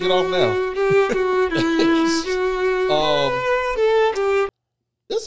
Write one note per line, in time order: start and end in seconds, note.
0.00 0.74 F#4
0.74 1.12 G4
1.13 1.50 F#4
1.50 2.24 E4
2.24 2.99 F#4
3.01 3.75 B4
3.75 4.13 A4
4.14 4.49 G4